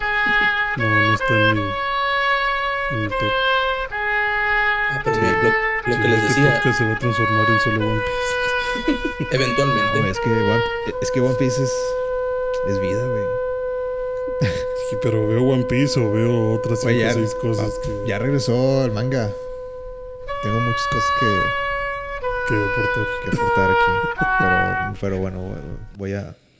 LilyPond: \new Staff \with { instrumentName = "oboe" } { \time 4/4 \tempo 4 = 77 gis'4 cis''8 c''8 cis''2 | c''4 gis'4. a'4 gis'8~ | gis'4 cis''4 b'2 | cis''4 ais'4 b'2~ |
b'1~ | b'1~ | b'2 cis''2~ | cis''8 b'4. ais'4 fis'4 | }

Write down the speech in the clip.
No, no está en mi en mi top. Ah, pero Sí. mira, lo, lo Si que no, les este decía, podcast se va a transformar en solo One Piece. No, eventualmente. güey, es que One, es que One Piece es, es vida, güey. Sí, pero veo One Piece o veo otras cinco o ya, seis cosas que, ya regresó el manga. Tengo muchas cosas que, que aportar. que aportar aquí. pero, pero bueno, voy a,